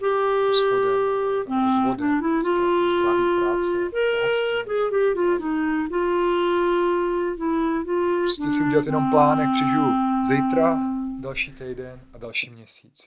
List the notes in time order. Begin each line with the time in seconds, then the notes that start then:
0.00 G4
1.46 C4
1.97 D4
2.20 E4
2.43 F4
3.91 A#4
4.66 G#4
4.90 G4
5.14 F4
5.39 D#4
5.89 F4
7.36 E4
7.84 F4
8.37 D4
8.85 C4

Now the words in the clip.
rozchodem, rozvodem, ztrátou zdraví, práce, bohatství nebo nějakou zradou. Prostě si udělat jenom plán, jak přežiju zítra, další týden a další měsíc.